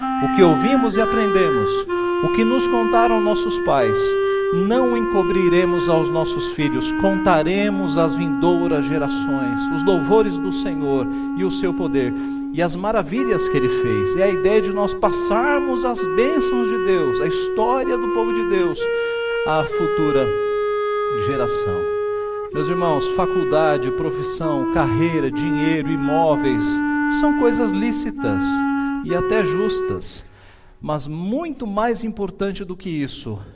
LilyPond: \new Staff \with { instrumentName = "clarinet" } { \time 4/4 \tempo 4 = 64 c'4 g'4 f'2 | g'4 f'2 dis'4 | cis'1~ | cis'2 fis'2 |
f'4 fis'2 f'4 | ais'4 gis'2. | fis'2 e'4 d'8 cis'8 | d'2 cis'4 fis'4 | }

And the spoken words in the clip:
O que ouvimos e aprendemos, o que nos contaram nossos pais, não encobriremos aos nossos filhos, contaremos às vindouras gerações os louvores do Senhor e o seu poder e as maravilhas que ele fez. É a ideia de nós passarmos as bênçãos de Deus, a história do povo de Deus à futura geração. Meus irmãos, faculdade, profissão, carreira, dinheiro, imóveis são coisas lícitas e até justas, mas muito mais importante do que isso